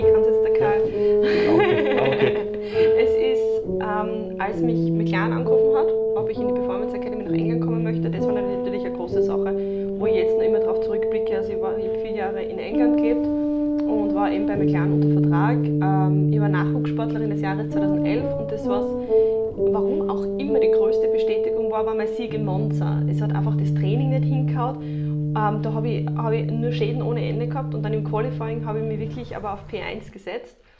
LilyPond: \new Staff \with { instrumentName = "tuba" } { \time 4/4 \tempo 4 = 66 a4 gis2 a4 | fis4 e4 a4 b4 | e4 b4 g4 a4~ | a2 d'2 |
d2.~ d8 d'8 | cis'8 b8 a8 g4 a4.~ | a8 d2.~ d8~ | d1 | }